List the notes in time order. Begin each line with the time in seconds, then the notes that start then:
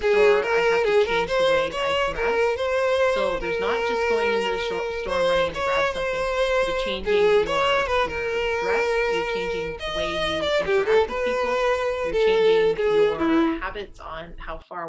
0.01 G#4
0.43 A#4
0.84 G#4
1.05 A#4
1.27 C5
1.71 C#5
2.15 A#4
2.56 C5
3.40 A#4
5.07 C5
5.54 C#5
5.93 C5
7.05 G#4
7.46 C#5
7.86 B4
8.07 A#4
9.79 D#5
10.42 D5
10.66 G4
10.86 A4
11.08 B4
12.12 A4
12.77 G#4
13.18 E4